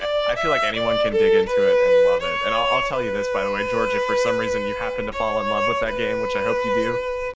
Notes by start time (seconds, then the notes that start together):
0.00 D5
0.36 E5
0.74 D5
1.11 A4
1.46 B4
2.20 C#5
2.92 B4
5.12 C#5
5.87 B4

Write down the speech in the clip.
I feel like anyone can dig into it and love it. And I'll, I'll tell you this, by the way, George, if for some reason you happen to fall in love with that game, which I hope you do,